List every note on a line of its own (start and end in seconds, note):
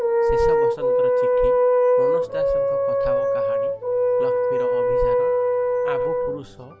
0.00 0.75 A#4
0.79 2.29 B4
2.29 3.79 C#5
3.81 6.42 B4